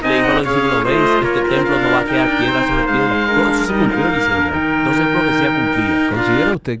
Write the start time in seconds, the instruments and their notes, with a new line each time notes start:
0.00 cello C4, clarinet D#4, trumpet D#5, oboe G#5
0.22 oboe F#5
0.43 cello C#4, clarinet G#4, trumpet C#5, oboe F5
0.84 cello A3, clarinet F4, trumpet C5, oboe D#5
1.23 cello A#3, trumpet A#4, oboe C#5
1.47 cello C4, oboe C5
1.64 cello D4, oboe F5
2.06 cello D#4, clarinet D#4, oboe G5
2.27 cello D4
2.47 cello C4, trumpet C5
2.68 cello A#3
2.86 cello G#3, oboe F5
3.27 clarinet D4, trumpet A#4
3.68 cello G3, clarinet D#4, oboe D#5
3.91 cello G#3, oboe F5
4.09 cello A#3
4.29 clarinet D4
4.49 cello D#3, clarinet D#4, oboe G5
5.72 cello D#4
6.15 cello D4, clarinet F4, oboe F5